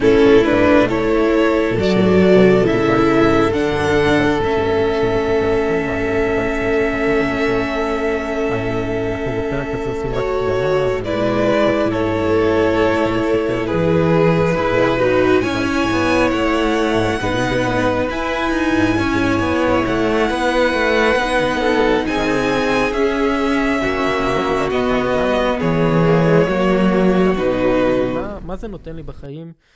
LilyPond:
<<
  \new Staff \with { instrumentName = "violin" } { \time 4/4 \tempo 4 = 68 a'8 b'8 cis''4 d''4 e''4 | fis''4 e''2.~ | e''2.~ e''8 cis''8~ | cis''8 d''4 cis''2 b'8~ |
b'4. gis''4 fis''4.~ | fis''8 gis''2 fis''4.~ | fis''4 gis''4 e''2 | dis''4 cis''2 b'4 | }
  \new Staff \with { instrumentName = "violin" } { \time 4/4 e'4 a'2.~ | a'1~ | a'1~ | a'8 b'4 a'2 gis'8~ |
gis'8 b'4 cis''2 b'8~ | b'4. cis''4. b'4~ | b'8 a'8 gis'2 fis'4~ | fis'4 gis'4 fis'2 | }
  \new Staff \with { instrumentName = "viola" } { \time 4/4 cis'8 d'8 e'4 fis'4 e'4 | d'4 cis'2.~ | cis'2.~ cis'8 fis'8~ | fis'8 e'2.~ e'8~ |
e'8 gis'8 fis'8 e'2 dis'8~ | dis'8 e'2.~ e'8 | dis'2 cis'2 | b4. ais16 gis16 ais4 dis'4 | }
  \new Staff \with { instrumentName = "cello" } { \time 4/4 a2 fis4 cis4 | d4 a2.~ | a1~ | a8 gis4 a2 e8~ |
e8 e'8 dis'8 cis'8 b8 a4 b8~ | b8 e'8 dis'8 cis'8 b8 a8 b8 a8 | b4 c'4 cis'4 ais4 | b4 e4 fis4 b,4 | }
>>